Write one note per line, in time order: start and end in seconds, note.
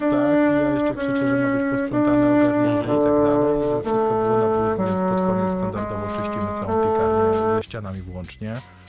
0.00 0.94 D4
0.95 1.90 C#4
1.90 2.85 D4
2.85 3.81 D3
3.84 4.77 A3
4.77 5.72 F#3
5.74 6.66 G#3
6.66 7.61 A3